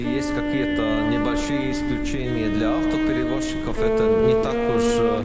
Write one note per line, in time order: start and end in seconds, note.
0.03 2.24 D4
2.24 3.74 D#4
3.75 4.50 A3
4.50 5.23 A#3